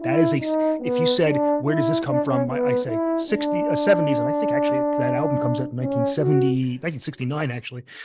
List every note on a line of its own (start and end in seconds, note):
0.00 0.39 E4
0.39 0.79 D#4
0.79 1.20 B3
1.24 1.64 D4
1.64 2.05 E4
2.06 2.25 D4
2.25 2.46 C#4
2.48 2.85 B3
2.85 3.26 E4
3.28 5.76 D4
5.79 6.17 C#4
6.17 6.58 F#4